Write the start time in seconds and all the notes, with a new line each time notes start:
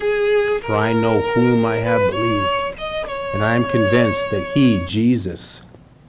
0.00 G#4
0.61 A#4
1.84 B4
2.11 C#5
2.77 D#5
3.07 C#5